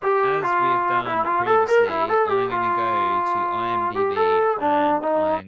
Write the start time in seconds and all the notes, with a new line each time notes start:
0.02 G4
0.42 F4
1.05 E4
1.25 F4
1.45 A4
1.67 A#4
1.88 E4
2.08 A4
2.29 G4
2.50 F4
3.95 G4
4.15 A4
4.60 D4
5.01 D#4